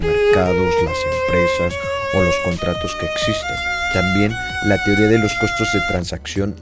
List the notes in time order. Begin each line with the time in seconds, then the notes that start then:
0.02 G#4
0.45 A#4
0.86 C5
1.69 C#5
2.58 D#5
3.42 F5
4.29 F#5
5.12 F5